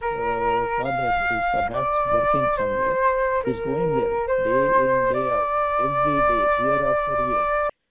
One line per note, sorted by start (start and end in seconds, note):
0.01 0.84 A#4
0.84 1.70 F5
1.72 2.57 D5
2.57 3.42 C5
3.43 4.27 A#4
4.27 5.13 C5
5.13 7.69 D5